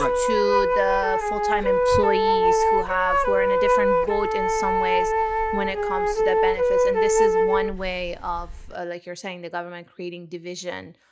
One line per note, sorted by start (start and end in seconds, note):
0.00 1.02 B4
1.02 1.20 A4
1.20 1.61 G#4
1.63 2.02 B4
2.02 2.84 A4
2.88 3.24 C#5
3.24 4.06 B4
4.08 5.71 A4
5.73 6.13 G#4
6.15 6.56 A4
6.56 6.94 B4
6.94 7.75 A4